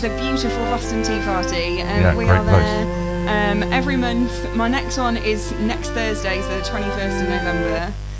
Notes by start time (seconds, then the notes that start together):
0.00 C4 G4 E5
0.42 B3 D4 F5
0.80 A3 E4 C5 G5
1.21 C4
1.60 F3 F4 A5
4.21 F4
5.42 E4
5.80 D4 D5
6.23 C4
6.58 B3 G4 G5
6.99 G3 F4 B4
7.41 A3 E4 C5